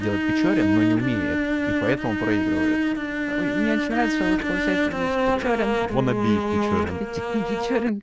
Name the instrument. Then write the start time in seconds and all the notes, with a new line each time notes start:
cello
0.00 D#4
1.00 D4
1.98 D#4
2.96 D4
3.91 D#4
4.42 D4
4.91 C4
5.41 A#3
5.89 G#3
6.88 A#3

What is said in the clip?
делает Печорин, но не умеет, и поэтому проигрывает. Ой, мне очень нравится, что у нас получается, значит, Такой Печорин. Wannabe Печорин. Печ- Печорин